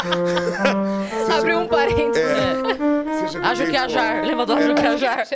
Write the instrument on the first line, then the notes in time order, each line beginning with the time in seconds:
bassoon
0.02 F3
0.57 G3
1.09 A3
1.68 A#3
2.21 C4
2.78 D4
3.04 D#4
3.33 F4
3.92 D#4
4.47 D4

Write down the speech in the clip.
Seja Abriu com- um parênteses. É. seja com Ajo quem que for. ajar. Lembra do Ajo que ajar?